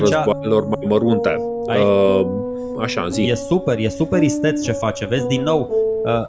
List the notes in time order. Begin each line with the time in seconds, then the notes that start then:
0.00 C#4
1.03 A#3
2.05 B3
3.10 C#4
4.11 D4
4.64 C#4
5.16 B3
5.68 A3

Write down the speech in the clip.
războaielor mai mărunte. Aici, așa, zi. E super, e super isteț ce face. Vezi, din nou, uh,